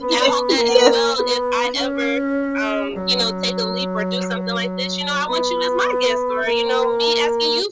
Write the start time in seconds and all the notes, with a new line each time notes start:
0.00 B3
0.56 A#3
1.15 B3
1.73 C#4
2.95 F#3
5.26 B3
6.44 A#3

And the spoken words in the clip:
I hope that yes. as well if I ever um, you know, take a leap or do something like this, you know, I want you as my guest or, you know, me asking you